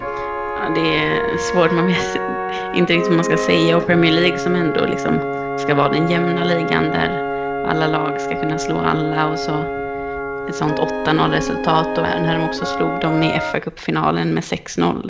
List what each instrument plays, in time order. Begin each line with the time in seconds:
0.00 tuba C#4, trombone F4, horn G#4, trumpet C#5
0.95 tuba A#3, horn A#4
1.93 tuba F#3, trombone F#4
2.90 tuba G#3, trombone C4, horn G#4, trumpet D#5
3.87 tuba C#3, trombone C#4, trumpet F5
10.65 tuba C4, trombone D#4, trumpet G#5
11.14 trombone C#4
11.63 trombone D#4
12.55 trombone C#4, tuba C#4, trumpet F5
13.06 trombone D#4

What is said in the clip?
Ja, det är svårt, man vet inte riktigt vad man ska säga. Och Premier League som ändå liksom ska vara den jämna ligan där alla lag ska kunna slå alla och så ett sånt 8-0 resultat och när de också slog dem i fa Cup-finalen med 6-0